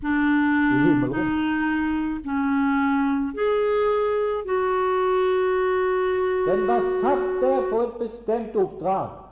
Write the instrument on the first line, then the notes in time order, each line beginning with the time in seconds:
clarinet
0.02 D4
1.09 D#4
2.24 C#4
3.33 G#4
4.44 F#4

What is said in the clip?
i himmelrommet. Den var satt der på et bestemt oppdrag.